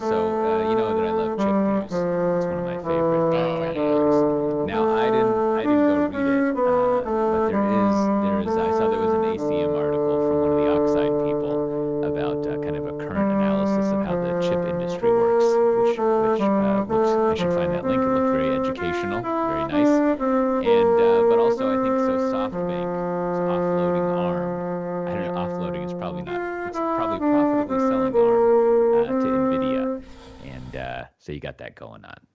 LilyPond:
\new Staff \with { instrumentName = "bassoon" } { \time 4/4 \tempo 4 = 64 a4. g8 f4 e4 | d4 a4 d'8 cis'8 b8 a8 | g4 a4 d2~ | d2 g4 f4 |
ais4 a8 g8 a8 f8 c'4 | f'8 e'8 d'8 c'8 ais4 c'4 | f1 | f'8 e'8 d'8 c'8 ais4 c'4 | }